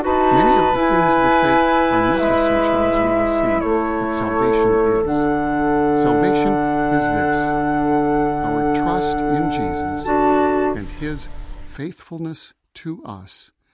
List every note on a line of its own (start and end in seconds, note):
0.00 0.74 D#4
0.00 0.71 F#4
0.00 3.60 B4
0.00 0.75 A5
0.74 2.17 E4
0.74 5.03 E4
0.74 2.17 G#5
2.17 3.62 G#3
2.17 3.60 E5
3.60 5.03 A3
3.60 10.74 A4
3.60 5.03 C#5
5.03 10.03 D3
5.03 10.03 D4
5.03 10.03 F#5
10.03 10.77 D4
10.03 10.75 F#4
10.03 10.75 A5